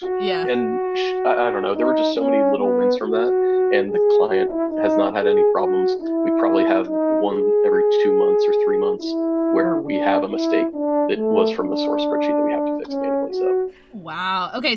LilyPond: \new Staff \with { instrumentName = "horn" } { \time 4/4 \tempo 4 = 140 fis'1 | dis'4 cis'4 b4 fis'4~ | fis'4 gis'4 fis'8 e'8 dis'4 | gis'4 fis'4 e'2 |
dis'4 gis'2.~ | gis'4 e'2 d'4 | e'4 d'4 a4 d'4~ | d'2 cis'4 fis'4 | }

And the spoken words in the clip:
Yeah. And I, I don't know, there were just so many little wins from that. And the client has not had any problems. We probably have one every two months or three months where we have a mistake that was from the source spreadsheet that we have to fix manually. So wow. Okay.